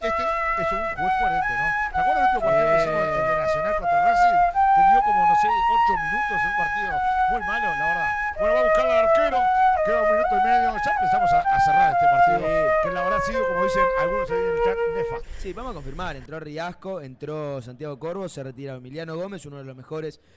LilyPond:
\new Staff \with { instrumentName = "flute" } { \time 4/4 \tempo 4 = 126 e''2 fis''4 gis''4 | fis''4 e''4 dis''2 | f''4. g''4 gis''4 ais''8~ | ais''8 gis''2 fis''4 gis''8~ |
gis''4. dis''4 e''4 fis''8~ | fis''8 dis''4 fis''4 gis''8 fis''8 f''8 | g''4 f''4 dis''4 cis''4 | c''2 ais'2 | }